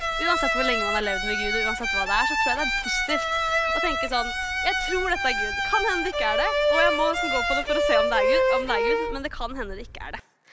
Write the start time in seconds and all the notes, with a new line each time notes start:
0.00 E5
1.03 F#5
1.83 G5
2.05 A5
2.58 G5
2.83 F#5
3.08 E5
4.11 F#5
5.14 G5
6.12 D5
7.13 F5
7.66 D5
8.12 C5
8.67 A#4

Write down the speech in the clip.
Uansett hvor lenge man har levd med Gud, og uansett hva det er, så tror jeg det er positivt å tenke sånn Jeg tror dette er Gud. Kan hende det ikke er det, og jeg må gå på det for å se om det er Gud, det er Gud men det kan hende det ikke er det.